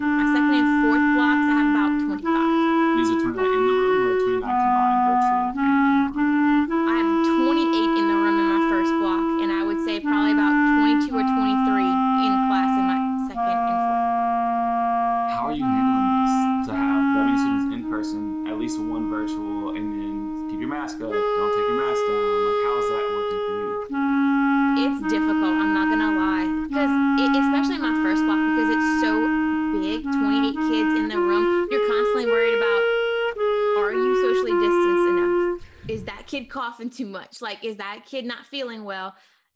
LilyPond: \new Staff \with { instrumentName = "clarinet" } { \time 4/4 \tempo 4 = 54 d'2 e'4 fis'4 | b4 cis'8 d'8 e'2~ | e'4 d'4 c'2 | ais2 c'4 cis'4 |
dis'2. gis'4~ | gis'4. cis'4 dis'4. | cis'4 dis'2 cis'8 dis'8 | f'8 gis'8 ais'4 gis'8 fis'8 f'4 | }